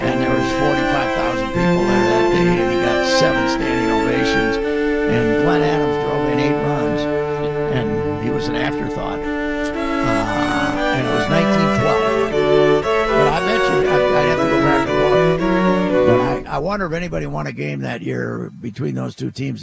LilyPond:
<<
  \new Staff \with { instrumentName = "violin" } { \time 4/4 \tempo 4 = 117 g''2. a''4~ | a''4 g''2 a''4 | g''4 fis''2.~ | fis''1~ |
fis''2. e''4 | fis''4 g''8 fis''8 e''2 | d''4 e''4 fis''4 d''4 | e''4 d''4 cis''4 b'4 | }
  \new Staff \with { instrumentName = "violin" } { \time 4/4 c''1~ | c''4. d''8 c''8 ais'8 a'4~ | a'1~ | a'1~ |
a'1~ | a'4 d''2 cis''4 | a'4 cis''8 b'8 cis''4 b'4~ | b'8 ais'8 b'4 ais'4 fis'4 | }
  \new Staff \with { instrumentName = "viola" } { \time 4/4 e'2. f'4~ | f'2 e'2~ | e'4 d'2.~ | d'1~ |
d'2. e'4 | d'2 b'4 a'8 g'8 | fis'4 a'8 g'8 fis'2 | e'4 fis'4 e'8 d'4. | }
  \new Staff \with { instrumentName = "cello" } { \time 4/4 c4 c'8 d'8 e'8 c'8 f8 g8 | a8 f8 c'2 cis'4~ | cis'4 d'2 d4~ | d1~ |
d2 d'4 cis'4 | d'8 cis'8 b8 a8 g4 a4 | d4 a4 ais4 b8 b,8 | cis4 d8 e8 fis4 b,4 | }
>>